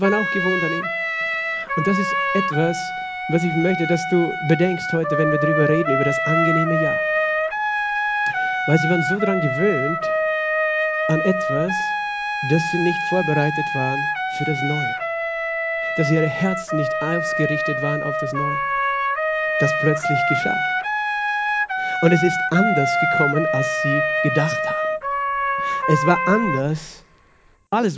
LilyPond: \new Staff \with { instrumentName = "trumpet" } { \time 4/4 \tempo 4 = 72 cis''4 e''4 cis''4 fis''4~ | fis''2 d''4 e''4 | dis''4 gis''4 fis''4 e''4 | dis''2 gis''2~ |
gis''4 fis''4 e''2 | dis''2 cis''4 dis''4 | f''8 fis''8 gis''4 fis''4 f''4 | dis''2 cis''4 c''4 | }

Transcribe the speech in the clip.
waren auch gewohnt an ihn. Und das ist etwas, was ich möchte, dass du bedenkst heute, wenn wir darüber reden, über das angenehme Ja. Weil sie waren so daran gewöhnt, an etwas, dass sie nicht vorbereitet waren für das Neue. Dass ihre Herzen nicht ausgerichtet waren auf das Neue. Das plötzlich geschah. Und es ist anders gekommen, als sie gedacht haben. Es war anders, alles